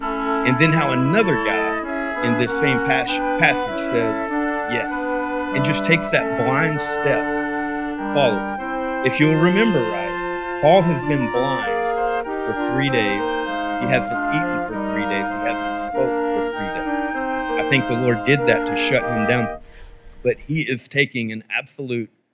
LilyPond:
<<
  \new Staff \with { instrumentName = "flute" } { \time 4/4 \tempo 4 = 98 a'4 b'4 cis''8 dis''8 e''4 | fis''4 g''8 fis''8 e''4 fis''4~ | fis''4 e''2 fis''4~ | fis''4 g''2 a''4~ |
a''2~ a''16 ais''8. f''4 | g''2 f''2 | dis''8 f''2~ f''8 g''4~ | g''4 f''2 dis''4 | }
  \new Staff \with { instrumentName = "oboe" } { \time 4/4 e'2 a'4 gis'4 | fis'4 b'4. a'4. | b'2 a'2~ | a'4 ais'4 c''2~ |
c''2 d''4. c''8 | ais'4 c''2 f'4 | ais'4 c''4 ais'2 | c''2 ais'8 gis'8 g'4 | }
  \new Staff \with { instrumentName = "clarinet" } { \time 4/4 cis'4 e'2~ e'8 d'8 | cis'4 d'4 e'4 d'4~ | d'2 cis'4 d'4~ | d'2 e'4 f'4~ |
f'2. gis'4 | g'8 f'8 dis'2 d'4 | dis'2 d'4 dis'4~ | dis'2 d'4 ais4 | }
  \new Staff \with { instrumentName = "bassoon" } { \time 4/4 a4 gis4 a4 cis'8 b8 | ais4 b4 cis'4 d'4 | b4 g4 a4 d4~ | d4 g4 c'4 f4~ |
f4 f'8 e'8 d'8 c'8 ais4 | dis'8 d'8 c'8 ais8 gis8 g8 gis8 f8 | g4 gis4 ais4 dis'8 d'8 | c'8 ais8 gis4 ais4 dis4 | }
>>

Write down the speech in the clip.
and then how another guy in this same pas- passage says yes and just takes that blind step following. If you'll remember right, Paul has been blind for three days. He hasn't eaten for three days. He hasn't spoke for three days. I think the Lord did that to shut him down. But he is taking an absolute